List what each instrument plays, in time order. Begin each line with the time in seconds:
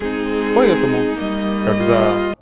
0.00 cello G#3, viola C4, violin D#4 G#4
1.15 cello G3, viola A#3, violin D#5
1.77 violin F4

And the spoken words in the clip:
Поэтому, когда